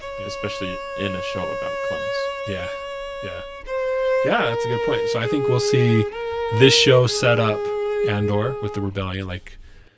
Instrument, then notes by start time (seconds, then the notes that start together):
violin
0.00 C#5
3.66 C5
4.30 A#4
5.22 G#4
6.11 A#4
7.06 G#4